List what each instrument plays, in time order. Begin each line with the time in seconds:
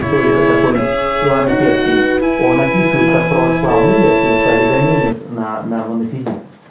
0.00 tuba C#3, cello E4, horn G#4, oboe C#5
0.73 tuba C#4, cello G#4, horn C#5, oboe E5
1.47 tuba D#4, cello F#4, oboe F#5
1.86 horn B4
2.20 cello E4, tuba E4, oboe G#5
2.94 tuba E3
3.65 tuba A3, horn C#5, oboe A5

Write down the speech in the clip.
историка такой Иоанн Эфесский, он описывает, как православные совершали гонения на, на монофизит.